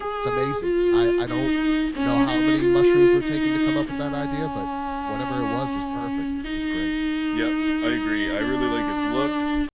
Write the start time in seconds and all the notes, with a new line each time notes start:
0.00 G#4
0.62 F4
1.27 D#4
1.95 C#4
2.27 D#4
2.60 F4
3.21 D#4
3.88 C#4
6.44 D#4
8.38 D4